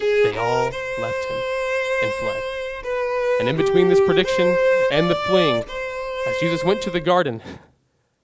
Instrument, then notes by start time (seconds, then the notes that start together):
violin
0.00 G#4
0.35 A#4
0.71 C5
2.83 B4
3.56 G4
4.24 C5
4.91 D5
5.68 C5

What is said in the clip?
they all left him and fled. And in between this prediction and the fleeing, as Jesus went to the garden